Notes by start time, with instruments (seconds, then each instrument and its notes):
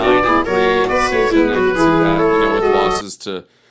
0.00 tuba B3, saxophone D4, viola F#4, oboe D5
0.23 saxophone E4, viola G#4
0.44 tuba F#3, saxophone F#4, viola A#4, oboe C#5
0.88 tuba B3, viola B4, oboe D5
1.10 tuba A3, oboe C#5
1.30 tuba G#3, saxophone B3, viola E4, oboe B4
1.53 tuba F#3, viola F#4
1.75 tuba E3, saxophone E4, viola G#4
2.16 tuba A3, viola A4, oboe C#5
2.58 tuba G#3, saxophone F#4, oboe D#5
2.82 tuba F#3